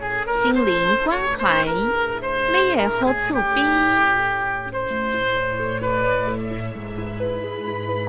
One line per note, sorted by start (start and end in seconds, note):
0.00 0.26 G#4
0.26 0.54 A#4
0.55 1.09 C5
1.09 1.37 C#5
1.38 1.65 C5
1.65 2.21 A#4
2.22 2.77 C5
2.77 3.05 A#4
3.05 3.33 G#4
3.34 4.72 G4
4.72 5.81 C5
5.81 6.37 B4